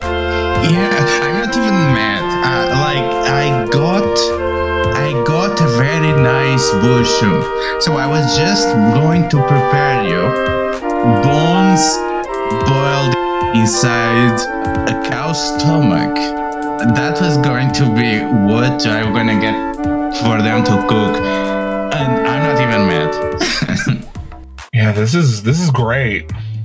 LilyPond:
<<
  \new Staff \with { instrumentName = "flute" } { \time 4/4 \tempo 4 = 82 f''4 g''2 a''8 g''8 | f''4 d''4 c''4 d''4 | dis''2~ dis''8. f''4~ f''16~ | f''8. g''4 dis''4 f''4 g''16~ |
g''16 gis''8 ais''4 a''4 g''4~ g''16~ | g''8. fis''2.~ fis''16~ | fis''2 a''4 fis''4~ | fis''4 e''4. d''4. | }
  \new Staff \with { instrumentName = "oboe" } { \time 4/4 c''4 d''4 c''2~ | c''4 ais'4 c''4 ais'4~ | ais'1~ | ais'8. d''4 c''4 ais'4~ ais'16~ |
ais'8. c''2 d''4 a'16~ | a'1~ | a'1 | b'2 a'2 | }
  \new Staff \with { instrumentName = "clarinet" } { \time 4/4 f'2 e'4 f'4~ | f'1 | g'2~ g'8. d'4~ d'16~ | d'8. g'2 f'4 dis'16~ |
dis'16 f'8 g'4 f'2 e'16~ | e'8. d'2.~ d'16~ | d'2 e'4 d'4~ | d'2 cis'4 fis'4 | }
  \new Staff \with { instrumentName = "bassoon" } { \time 4/4 a4 ais4 c'4 f4 | a4 ais4 a4 ais4 | dis2~ dis8. ais4~ ais16~ | ais8. b4 c'4 d'4 dis'16~ |
dis'8. e'4 f'4 b4 cis'16~ | cis'8. d'2 d4~ d16~ | d4 d'4 cis'4 d'8 cis'8 | b8 a8 g4 a4 d4 | }
>>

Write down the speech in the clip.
Yeah, I'm not even mad. Uh, like I got, I got a very nice bushu. So I was just going to prepare you bones boiled inside a cow's stomach that was going to be what I'm gonna get for them to cook, and I'm not even mad. Yeah, this is this is great.